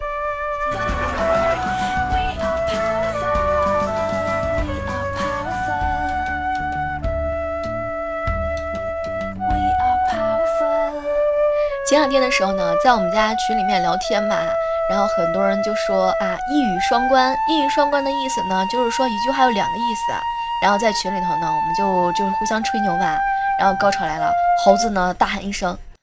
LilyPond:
\new Staff \with { instrumentName = "flute" } { \time 4/4 \tempo 4 = 77 d''4. e''8 fis''4 e''4 | d''4 e''4 cis''4 fis''4~ | fis''4 e''2. | fis''4 e''4 d''4 cis''4 |
d''8 e''8 fis''4 e''2~ | e''4 fis''8 g''8 a''4 ais''4~ | ais''2. a''4~ | a''4 g''2 f''4 | }